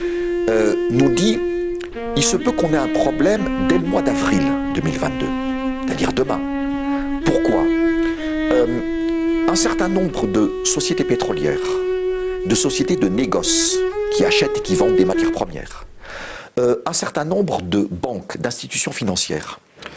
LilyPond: \new Staff \with { instrumentName = "viola" } { \time 4/4 \tempo 4 = 125 f'1 | ais4 dis'2 c'4 | cis'2 c'2~ | c'4 cis'2 e'4~ |
e'4 dis'4 e'2~ | e'4 fis'2.~ | fis'1 | e'8 fis'8 gis'4. fis'4 e'8 | }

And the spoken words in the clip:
euh, nous dit il se peut qu'on ait un problème dès le mois d'avril 2022, c'est-à-dire demain. Pourquoi? Euh, Un certain nombre de sociétés pétrolières, de sociétés de négoce qui achètent et qui vendent des matières premières, un certain nombre de banques, d'institutions financières